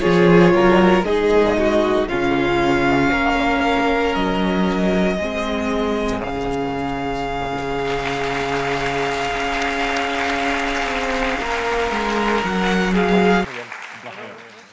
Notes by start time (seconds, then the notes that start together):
0.00 F3 F4 G#4 C#5
0.52 F#3 A#4
1.01 G#3 D#4 G#4 D#5
1.58 F#4
2.08 C#3 C#4 F4 F5
3.11 A#3 A#4
4.14 F#3 D#5
5.16 G#3 C4 G#4
6.22 C#3 C#4 F5
9.33 C#4
10.84 C4
11.39 A#3 A#4
11.90 G#3
12.42 F#3 F#5
12.93 G#4 F5